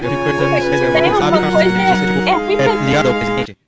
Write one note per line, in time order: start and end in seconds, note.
0.00 1.16 C#3
0.00 1.73 F4
0.00 0.61 C#5
0.00 1.15 G#5
0.61 1.16 B4
1.15 2.33 F#3
1.15 2.32 A#4
1.15 2.31 F#5
1.75 3.46 D#4
2.31 3.46 G#3
2.31 3.46 G#4
2.31 3.46 F5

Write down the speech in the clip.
Eu fico perguntando isso, vai dar alguma Tem coisa? A alguma Abinah, coisa, inteligência, tipo, É ruim pra é ligada ao presidente?